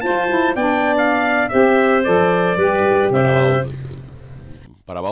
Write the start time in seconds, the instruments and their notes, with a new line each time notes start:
0.00 saxophone F4, tuba F4, clarinet C5, trumpet A5
0.28 saxophone E4
0.55 tuba B3, saxophone D4, clarinet D5, trumpet G5
0.97 trumpet F5
1.48 tuba C4, saxophone G4, clarinet C5, trumpet E5
2.03 tuba F3, saxophone A4, trumpet D5
2.56 tuba G3, saxophone G4, clarinet B4
3.09 tuba C3, clarinet C5, trumpet E5